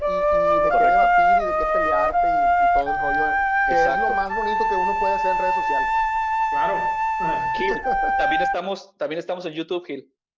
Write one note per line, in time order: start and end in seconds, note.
0.00 0.70 D5
0.70 1.39 F5
1.39 2.10 D#5
2.12 2.83 F5
2.84 4.27 G5
4.28 7.83 A5
7.83 8.54 G5